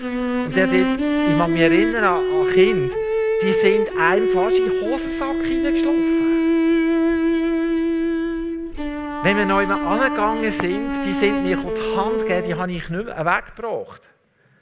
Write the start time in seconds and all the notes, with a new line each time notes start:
0.00 B3
0.51 C4
0.98 D4
1.45 E4
1.97 F#4
2.91 A4
3.89 F#4
4.84 E4
8.77 D4
10.68 C#4
11.65 A3